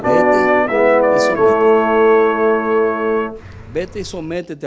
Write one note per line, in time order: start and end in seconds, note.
0.00 0.69 B3
0.00 0.67 D4
0.00 0.65 F#4
0.00 0.67 D5
0.65 1.35 G#3
0.65 1.36 B3
0.65 3.32 E4
0.65 1.01 E5
1.02 1.35 D5
1.35 3.36 A3
1.35 3.37 A3
1.35 3.35 C#5